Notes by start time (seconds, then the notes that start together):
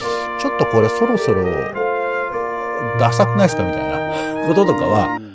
0.00 A#3 F4 A#4 D5
1.15 A3 G4
1.44 G3 D#5
1.73 A3 F4 C5 F5
2.31 A#3 A#4 D5
2.92 A#2
3.47 D#3 D#4 G5
4.06 D#4
4.34 G#5
4.62 D4 F4 A#5